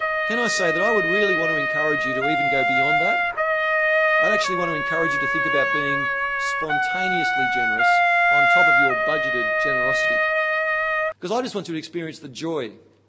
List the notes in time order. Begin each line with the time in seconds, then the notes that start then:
0.00 D#5
2.21 F5
3.36 D#5
4.43 C#5
6.68 F#5
7.78 F5
8.89 D#5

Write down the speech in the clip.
can I say that I would really want to encourage you to even go beyond that? I'd actually want to encourage you to think about being spontaneously generous on top of your budgeted generosity. Because I just want you to experience the joy